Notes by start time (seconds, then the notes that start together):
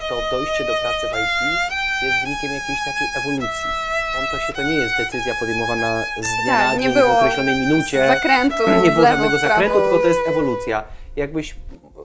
0.00 D#5
1.13 F5
1.70 G5
2.25 G#5
3.40 E5
4.54 F#5
5.11 G#5
6.22 A5
6.78 G5
7.92 F#5
8.50 E5
9.06 F#5
9.61 B4